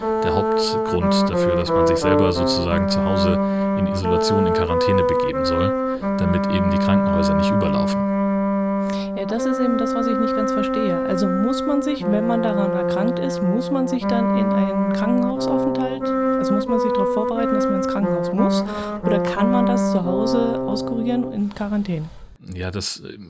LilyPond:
\new Staff \with { instrumentName = "bassoon" } { \time 4/4 \tempo 4 = 90 a4. g8 f8 e8 d8 c8 | g2 a4 b4 | c'4 g2.~ | g2 c'2~ |
c'2 f2~ | f4 g2 c4 | c'4 b4 c'4 f8 g8 | gis8 f8 g4 c2 | }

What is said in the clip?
der Hauptgrund dafür, dass man sich selber sozusagen zu Hause in Isolation, in Quarantäne begeben soll, damit eben die Krankenhäuser nicht überlaufen. Ja, das ist eben das, was ich nicht ganz verstehe. Also muss man sich, wenn man daran erkrankt ist, muss man sich dann in einen Krankenhausaufenthalt also muss man sich darauf vorbereiten, dass man ins Krankenhaus muss? Oder kann man das zu Hause auskurieren in Quarantäne? Ja, das,